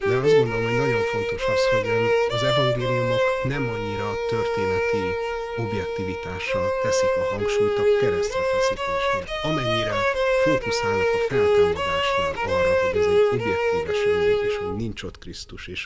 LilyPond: \new Staff \with { instrumentName = "violin" } { \time 4/4 \tempo 4 = 130 g'8 a'8 ais'2 c''4 | ais'4 d''4 c''4. ais'8~ | ais'1~ | ais'2 c''2 |
gis'2 c''4 cis''4 | dis''4. cis''8 c''4 ais'4~ | ais'8 gis'4 cis''4~ cis''16 ais'16 c''4 | gis'4 ais'4 gis'2 | }